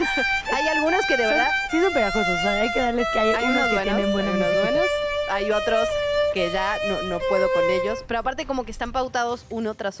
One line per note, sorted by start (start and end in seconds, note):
0.00 0.42 G5
0.45 0.86 A5
0.86 1.69 G5
1.69 2.96 F5
2.98 3.38 E5
3.38 3.80 F5
3.83 5.51 D5
5.51 5.90 D#5
5.90 6.32 D5
6.35 7.20 D#5
7.20 8.04 C5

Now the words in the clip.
hay algunos que de Son- verdad sí son pegajosos, o sea, hay que darles que hay, hay unos, unos que buenos, tienen buena hay unos buenos, hay otros que ya no, no puedo con ellos, pero aparte como que están pautados uno tras